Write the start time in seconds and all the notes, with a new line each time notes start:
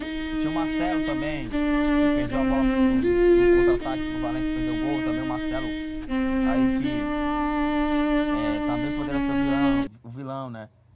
0.00 D#4
1.52 D4
2.30 C4
3.02 F4
3.80 D#4
6.08 C4
6.83 D4
9.10 C#4